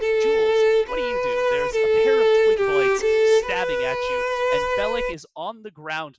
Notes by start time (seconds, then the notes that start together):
0.00 A4
0.87 B4
1.72 A4
2.57 G4
3.01 A4
3.42 B4